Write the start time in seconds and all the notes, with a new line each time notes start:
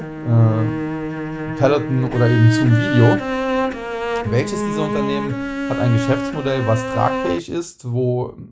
0.00 D#3
2.15 D#4
2.68 D4
3.19 C4
3.72 A#3
4.24 G#3
5.30 C#4
6.33 C4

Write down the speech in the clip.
äh, Peloton oder eben Zoom Video. Welches dieser Unternehmen hat ein Geschäftsmodell, was tragfähig ist, wo